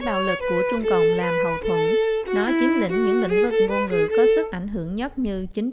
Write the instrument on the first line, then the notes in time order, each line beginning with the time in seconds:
violin
0.00 C#5
0.39 B4
0.83 A4
1.20 B4
1.62 A4
2.26 F#4
2.46 E4
2.89 F#4
3.29 G#4
3.50 A4
3.69 B4
3.90 G#4
4.11 A4